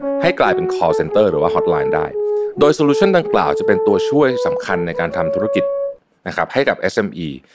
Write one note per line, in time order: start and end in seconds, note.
0.00 0.40 C#4
0.43 0.85 F#4
0.85 1.07 A4
1.07 1.29 G#4
1.29 2.10 A4
2.10 2.53 G#4
2.56 2.77 F#4
2.78 3.21 A4
3.21 3.42 G#4
3.42 4.23 A4
4.23 4.66 B4
4.68 4.89 A4
4.92 5.09 B4
5.09 5.94 C#5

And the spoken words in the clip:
ให้กลายเป็น call center หรือว่า hotline ได้ โดย solution ดังกล่าวจะเป็นตัวช่วยสำคัญในการทำธุรกิจ นะครับให้กับ SME